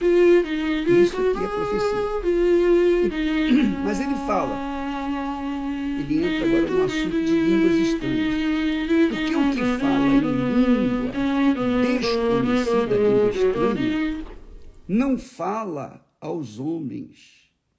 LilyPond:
\new Staff \with { instrumentName = "viola" } { \time 4/4 \tempo 4 = 135 f'4 dis'4 f'8 fis'8 gis'4~ | gis'4 f'2 dis'4 | cis'1~ | cis'2 dis'8 e'8 fis'8 dis'8 |
e'2 dis'2 | e'8 dis'8 cis'8 b8 cis'4 b4~ | b4 cis'4 b4 ais4 | b8 ais8 gis4 fis8 ais8 dis'4 | }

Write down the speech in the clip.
Isso aqui é profecia. Mas ele fala, ele entra agora no assunto de línguas estranhas. Porque o que fala em língua desconhecida, língua estranha, não fala aos homens,